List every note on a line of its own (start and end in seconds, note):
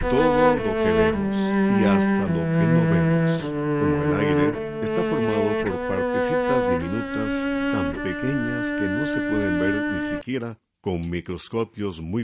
0.02 0.57 B3
0.57 1.13 A3
1.13 2.26 G3
2.26 3.39 E3
3.42 4.53 D3
4.53 5.66 A3
5.67 6.80 B3
6.80 7.93 C#4
7.95 10.21 D4